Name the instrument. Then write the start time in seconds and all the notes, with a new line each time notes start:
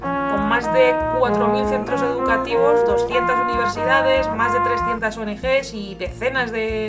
trombone
0.02 C#4
0.62 D#4
1.24 G#3
1.87 C#4
2.17 C4
2.48 A#3
3.12 F4
3.75 D#4
4.38 F4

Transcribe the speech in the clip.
Con más de 4.000 centros educativos, 200 universidades, más de 300 ONGs y decenas de,